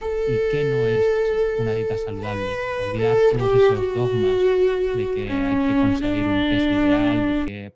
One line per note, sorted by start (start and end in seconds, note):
0.01 2.23 A4
2.23 2.98 B4
2.98 3.36 A4
3.39 3.76 G4
3.76 5.26 F#4
5.28 6.01 C#4
6.01 7.48 D4